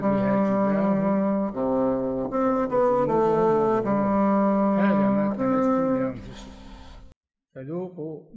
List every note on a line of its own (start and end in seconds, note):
0.00 1.52 G3
1.53 2.29 C3
2.30 2.68 C4
2.68 3.06 B3
3.07 3.83 A3
3.83 5.35 G3
5.36 6.12 C4